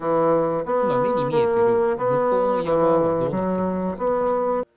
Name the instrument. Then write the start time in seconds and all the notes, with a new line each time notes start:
bassoon
0.00 E3
0.65 B3
1.31 A#3
1.97 B3
2.64 E3
3.31 F#3
3.97 B3